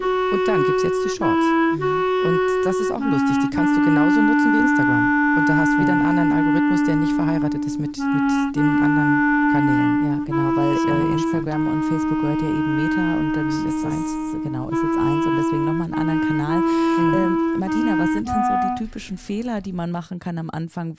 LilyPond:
\new Staff \with { instrumentName = "clarinet" } { \time 4/4 \tempo 4 = 102 fis'2 e'4 fis'4~ | fis'4 cis'4 d'2~ | d'1~ | d'4. cis'4 d'4.~ |
d'4. e'2 dis'8~ | dis'1~ | dis'4 e'2 dis'4 | e'2 dis'4 b4 | }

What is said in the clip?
und dann gibt's jetzt die Shorts. Ja. Und das ist auch lustig. Die kannst du genauso nutzen wie Instagram. Und da hast du wieder einen anderen Algorithmus, der nicht verheiratet ist mit, mit den anderen Kanälen. Ja, genau, weil äh, Instagram spannend. und Facebook gehört ja eben Meta und dann ist jetzt eins. Genau, ist jetzt eins und deswegen nochmal einen anderen Kanal. Mhm. Ähm, Martina, was sind denn so die typischen Fehler, die man machen kann am Anfang,